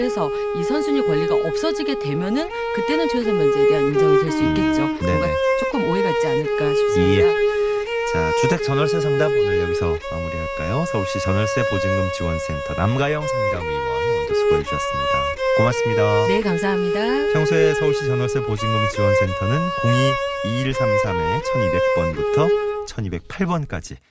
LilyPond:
\new Staff \with { instrumentName = "violin" } { \time 4/4 \tempo 4 = 84 gis'2.~ gis'8 ais'8~ | ais'8 gis'4 g'8 dis'4 c''4 | ais'4 gis'2 ais'4 | gis'2 cis''2~ |
cis''2~ cis''8 c''8 ais'4 | gis'8 cis''4 c''8 ais'4 gis'4~ | gis'2 cis''8 c''8 cis''4~ | cis''4 c''8 ais'8 c''4 gis'4 | }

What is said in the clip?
해서 이 선순위 권리가 없어지게 되면은 그때 는 최우선 변제에 대한 인정이 될수 있겠죠. 음. 뭔가 조금 오해가 있지 않을까 싶습니다. 자, 주택 전월세 상담 오늘 여기서 마무리할까요? 서울시 전월세 보증금 지원센터 남가영 상담위원 오늘도 수고해 주셨습니다. 고맙습니다. 네, 감사합니다. 평소에 서울시 전월세 보증금 지원센터는 02-2133에 1200번부터 1208번까지